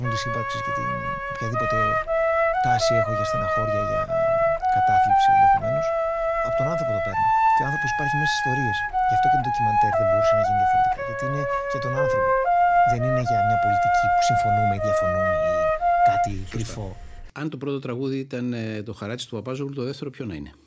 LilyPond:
\new Staff \with { instrumentName = "flute" } { \time 4/4 \tempo 4 = 118 cis''2. dis''4 | e''4 fis''8 e''8 dis''2 | e''4 fis''4 g''4 e''4~ | e''2 a''4 gis''4~ |
gis''4. fis''4 gis''4 e''8~ | e''8 fis''4 cis''2 c''8~ | c''8 f''4 dis''8 f''2~ | f''4 dis''2 f''4 | }